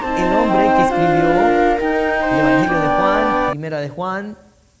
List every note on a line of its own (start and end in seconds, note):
0.00 0.90 C4
0.00 0.89 D#4
0.00 1.32 C5
0.00 0.46 A5
0.48 0.90 G5
0.89 1.78 D4
0.89 1.77 F4
0.89 1.78 F5
1.34 2.20 A#4
1.77 2.63 D#4
1.77 2.67 D#4
1.77 3.53 G5
2.20 2.65 C5
2.63 3.53 B3
2.63 3.51 D4
2.63 3.53 D5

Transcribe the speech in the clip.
el hombre que escribió el Evangelio de Juan, primera de Juan,